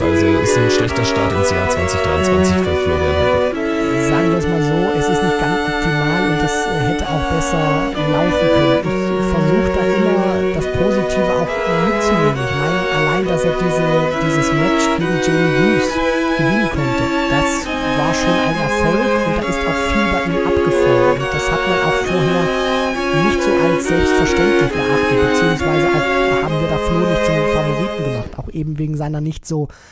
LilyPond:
<<
  \new Staff \with { instrumentName = "violin" } { \time 4/4 \tempo 4 = 68 b'4 e''2 d''4 | e''4 fis''2.~ | fis''4 d''4 cis''2 | dis''4 e''4 fis''4 dis''4 |
e''4 fis''4 gis''4 a''4 | gis''2 f''4 cis''4 | fis''4 gis''2 fis''4 | gis''8 fis''8 f''4 dis''2 | }
  \new Staff \with { instrumentName = "violin" } { \time 4/4 gis'4 ais'8 b'8 cis''4 b'4 | a'1 | cis''4 b'4 ais'2 | b'2 cis''4 b'4~ |
b'8 ais'8 b'2 cis''4 | dis''4 c''4 cis''4 gis'4 | cis''4 dis''4 cis''8 b'8 ais'4 | gis'4 cis''4 c''2 | }
  \new Staff \with { instrumentName = "viola" } { \time 4/4 e'8 fis'8 g'4 fis'2 | e'4 d'2. | cis'4 d'8 e'8 fis'2~ | fis'4 gis'4 fis'2 |
e'4 fis'4 e'2 | dis'4 gis'2 f'4 | fis'2 f'4 fis'8 f'8 | dis'4 f'8 fis'8 gis'2 | }
  \new Staff \with { instrumentName = "cello" } { \time 4/4 e'8 d'8 cis'8 b8 ais8 fis8 b4 | cis'4 d'2. | ais4 b4 fis2 | b4 ais8 gis8 ais4 b4 |
cis'4 dis'4 e'4 cis'4 | c'4 gis4 cis'4. b8 | ais4 c'4 cis'4 dis'8 cis'8 | c'4 cis'4 gis2 | }
>>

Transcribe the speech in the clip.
Also ist ein schlechter Start ins Jahr 2023 für Florian Hempel sagen wir es mal so, es ist nicht ganz optimal und es äh, hätte auch besser laufen können. Ich versuche da immer das Positive auch mitzunehmen. Ich meine, allein, dass er diese, dieses Match gegen Jamie Hughes gewinnen konnte, das war schon ein Erfolg und da ist auch viel bei ihm abgefallen. Und das hat man auch vorher nicht so als selbstverständlich erachtet, beziehungsweise auch haben wir da Flo nicht zum Favoriten gemacht, auch eben wegen seiner nicht so